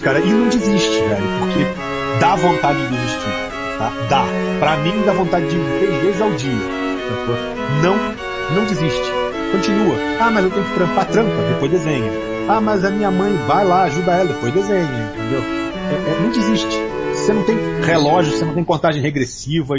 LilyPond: <<
  \new Staff \with { instrumentName = "violin" } { \time 4/4 \tempo 4 = 103 gis'4 cis''4 dis''4 e''4 | fis''4 gis''8 fis''8 e''8 dis''4.~ | dis''4 cis''2 fis''8 e''8 | dis''4 e''4 fis''4 d''4 |
e''4 fis''4 e''4 d''4 | cis''2 fis''2~ | fis''2 e''4 d''4 | cis''4 b'2 a'4 | }
  \new Staff \with { instrumentName = "violin" } { \time 4/4 e'4 a'4 ais'8 c''8 cis''4 | c''8 cis''8 dis''4 cis''2 | c''4 gis'2 fis'4~ | fis'4 b'4 cis''4 b'4 |
a'2 b'4 gis'4 | a'1~ | a'2.~ a'8 b'8~ | b'8 a'4. gis'4 e'4 | }
  \new Staff \with { instrumentName = "viola" } { \time 4/4 cis'4 e'4 fis'4 gis'4 | fis'8 e'8 dis'8 gis'4. a'4 | gis'8 fis'8 e'4. dis'8 cis'4 | b2 fis'2 |
e'4 d'4 b4 e'4~ | e'2 d'2~ | d'2 e'4 fis'8 e'8~ | e'4 fis'4 e'8 d'8 cis'4 | }
  \new Staff \with { instrumentName = "cello" } { \time 4/4 cis'8 b8 a4 fis4 cis4 | dis'8 cis'8 c'4 cis'4 fis4 | gis4 cis4 cis'8 b8 ais4 | b8 ais8 gis4 ais4 b4 |
cis'4 d'4 gis4 e4 | a4 a,4 d2~ | d4 d'4 cis'4 fis8 gis8 | a4 d4 e4 a,4 | }
>>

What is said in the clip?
cara. E não desiste, velho, porque dá vontade de desistir, tá? Dá. Pra mim, dá vontade de três vezes ao dia, sacou? Não, não desiste. Continua. Ah, mas eu tenho que trampar, trampa, depois desenha. Ah, mas a minha mãe, vai lá, ajuda ela, depois desenha, entendeu? É, é, não desiste. Você não tem relógio, você não tem contagem regressiva,